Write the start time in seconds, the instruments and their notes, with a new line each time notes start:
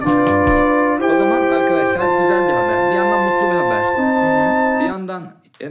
0.00 tuba D4, trombone F4, horn B4, trumpet D5
0.97 tuba E4, trombone G4, horn C5, trumpet G5
1.97 trombone F4, tuba F4, trumpet A5
3.96 tuba C4, trombone D#4